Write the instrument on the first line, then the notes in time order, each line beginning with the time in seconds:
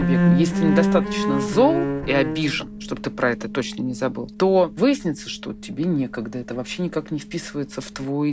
cello
0.00 F3
0.52 G3
1.02 G#3
1.52 C#3
2.02 D#3
2.53 G#3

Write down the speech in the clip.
бегаю. Если ты недостаточно зол, и обижен, чтобы ты про это точно не забыл, то выяснится, что тебе некогда, это вообще никак не вписывается в твой